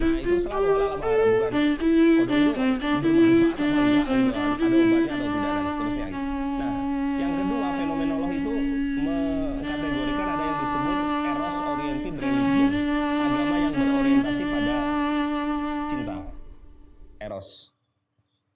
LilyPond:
\new Staff \with { instrumentName = "viola" } { \time 4/4 \tempo 4 = 118 e'8 f'8 g'4 a'4 d'8 e'8~ | e'8 d'8 c'8 d'8 e'4 d'4 | c'8 d'8 e'4 d'2 | cis'1~ |
cis'2. d'4~ | d'1 | cis'4 d'2 cis'4 | d'1 | }